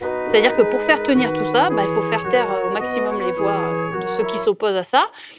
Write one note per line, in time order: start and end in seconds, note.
0.00 0.29 B3
0.00 1.14 D#4
0.00 0.56 F#4
0.00 1.69 B4
0.30 0.55 A#3
0.55 1.11 G#3
0.55 0.84 G#4
0.86 1.14 A#4
1.14 1.65 D#3
1.14 1.69 F#4
1.14 2.24 B4
1.65 2.21 E3
1.65 2.23 G#4
1.65 2.79 C#5
2.23 2.80 F#3
2.23 3.36 F#4
2.23 2.80 A#4
2.79 3.36 B3
2.79 3.91 B4
2.79 3.07 D#5
3.09 4.47 C#5
3.36 3.92 E3
3.36 3.92 G#4
3.91 4.47 F#3
3.91 4.20 F#4
3.91 4.47 A#4
4.21 4.47 E4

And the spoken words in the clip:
c'est-à-dire que pour faire tenir tout ça, bah, il faut faire taire euh, au maximum les voix euh, de ceux qui s'opposent à ça.